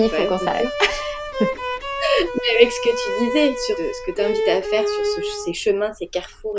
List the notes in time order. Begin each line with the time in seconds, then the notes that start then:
0.00 D5
1.32 C5
1.57 B4
1.81 C#5
2.24 B4
4.16 A4
4.62 G#4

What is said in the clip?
il faut qu'on s'arrête. Mais avec ce que tu disais, sur ce que tu invites à faire sur ce- ces chemins, ces carrefours,